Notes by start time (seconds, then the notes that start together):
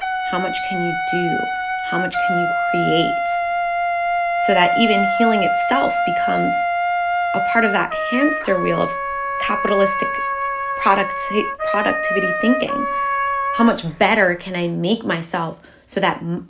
0.00 F#5
2.12 F5
7.90 D#5
8.47 C#5
11.59 D#5
12.67 C#5